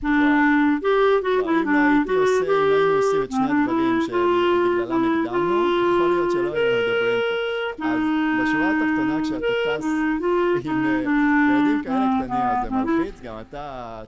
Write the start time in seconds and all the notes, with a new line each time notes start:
0.02 D4
0.81 G4
1.22 F#4
1.44 E4
1.64 D4
2.05 F#4
2.45 G4
3.28 C4
3.47 D4
3.67 E4
4.10 F4
4.87 E4
5.30 F4
6.52 A#4
7.78 D#4
9.39 A#4
9.78 D#4
10.19 F4
10.64 D#4
11.02 D4
11.84 C4
12.25 B3
12.67 C4
12.84 E4